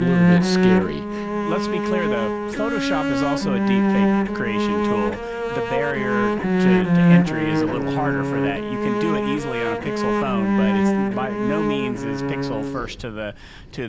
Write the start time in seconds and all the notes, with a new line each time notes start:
0.00 F3
0.41 F#3
0.81 G#3
2.55 C#4
3.40 G3
4.27 G#3
5.14 A#3
5.95 G#3
6.42 F#3
6.85 F3
7.25 D#3
7.72 C#3
8.54 G#3
9.37 A#3
9.84 G#3
10.25 G3
11.12 G#3
11.94 C#3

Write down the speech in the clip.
little bit scary. Let's be clear though, Photoshop is also a deepfake creation tool. The barrier to, to entry is a little harder for that. You can do it easily on a Pixel phone, but it's by no means is Pixel first to the to